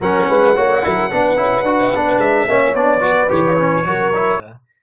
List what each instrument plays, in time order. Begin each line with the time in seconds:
0.00 tuba F#3, trombone C#4, horn A#4, trumpet F#5
0.28 tuba G#3, horn B4
0.55 tuba A#3, trombone F#4, horn C#5
0.83 tuba F#3, trombone E4, horn A#4
1.11 tuba B3, trombone D4, horn B4
1.36 tuba C#4, trombone E4
1.62 tuba D4, trombone F#4
1.95 tuba B3, trombone D4
2.17 tuba G#3, trumpet E5
2.47 tuba A#3, trombone C#4, horn C#5
2.74 tuba B3, trombone D4, trumpet D5
2.99 trombone F#4, horn B4
3.28 tuba E3, trombone G4, trumpet C#5
3.57 trombone C#4
3.85 tuba F#3, trombone F#4, horn A#4
4.14 trombone E4